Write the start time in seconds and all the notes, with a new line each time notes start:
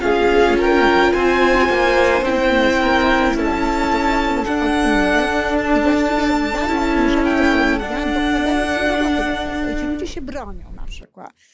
0.00 C#4 F4 G#4 F5
0.58 A#4 G5
1.12 C4 C5 G#5
1.69 A#3
2.22 C4 E4 G5
2.80 A#4
3.34 C#4 A4 A5
4.44 D4 F#5
5.58 A5
6.67 C#4 E4
7.24 G5
7.78 D4 F#5